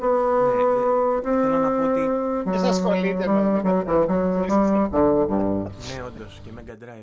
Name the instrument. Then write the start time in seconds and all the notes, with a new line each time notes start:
bassoon
0.00 B3
1.23 C4
2.45 F#3
3.25 G3
3.63 F#3
3.86 E3
4.07 F#3
4.47 G3
4.91 D3
5.27 G2